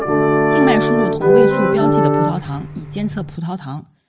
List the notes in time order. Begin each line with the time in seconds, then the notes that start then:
0.00 D3 A3 F#4 D5
1.19 G3 B3 G4 B4
1.48 C4
1.76 D3 D4 A4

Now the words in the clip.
静脉输入同位素标记的葡萄糖，以监测葡萄糖